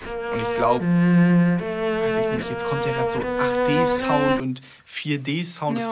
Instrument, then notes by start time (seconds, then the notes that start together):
cello
0.04 A#3
0.80 F3
1.59 A3
2.41 A#3
3.21 B3
4.00 C4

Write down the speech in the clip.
Und ich glaube, weiß ich nicht, jetzt kommt ja gerade so 8D-Sound und 4D-Sound, das Ja.